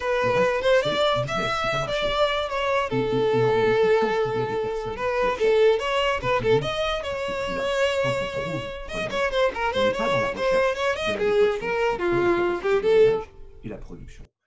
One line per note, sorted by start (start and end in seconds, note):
0.00 0.61 B4
0.61 0.82 C5
0.82 1.23 D5
1.27 1.87 E5
1.87 2.49 D5
2.49 2.89 C#5
2.89 4.96 A4
4.96 5.37 B4
5.39 5.79 A4
5.79 6.20 C#5
6.21 6.41 B4
6.42 6.61 A4
6.61 7.03 D#5
7.03 8.88 C#5
8.88 9.09 D#5
9.10 9.31 C#5
9.31 9.51 C5
9.54 9.73 A#4
9.73 9.93 C5
9.93 10.34 C#5
10.36 10.75 C5
10.75 10.95 C#5
10.96 11.16 D#5
11.18 11.59 G#4
11.60 11.98 A#4
11.98 12.60 F4
12.62 12.82 G4
12.82 13.24 A4